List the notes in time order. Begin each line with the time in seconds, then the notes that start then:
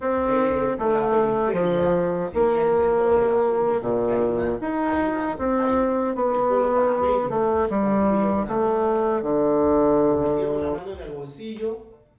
0.00 C4
0.79 A3
1.52 F3
2.34 A#3
3.81 A#2
4.60 D#4
5.38 C4
6.15 B3
7.29 A3
7.69 G3
8.48 A3
9.22 D3